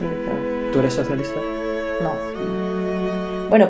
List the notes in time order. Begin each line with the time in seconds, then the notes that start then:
0.00 G#3 B3 E4 B4
1.17 A3 C#5
2.33 F#3 F#4 D#5